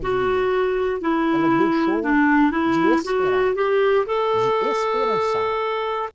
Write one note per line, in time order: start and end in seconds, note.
0.02 1.01 F#4
1.01 2.02 E4
2.02 2.51 D4
2.51 3.02 E4
3.04 3.55 F#4
3.55 4.05 G4
4.06 6.09 A4